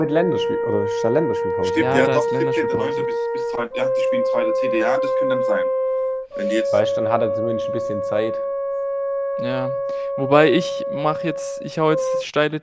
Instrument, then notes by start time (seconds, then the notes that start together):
horn
0.00 A#4
3.71 C5
6.30 C#5
11.88 C5